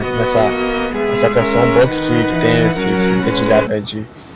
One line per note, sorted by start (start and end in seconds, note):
0.00 1.35 B3
0.00 0.45 B3
0.00 0.90 F#4
0.00 0.93 D#5
0.45 0.91 A#3
0.92 1.82 G#3
0.92 1.35 G#4
0.92 1.83 E5
1.35 1.84 C#4
1.35 1.82 A#4
1.82 2.28 D#3
1.82 2.75 D#4
1.82 2.73 B4
1.82 3.67 F#5
2.32 2.76 E3
2.73 3.22 F#3
2.73 3.67 C#4
2.73 3.19 A#4
3.22 3.67 G#3
3.22 3.67 B4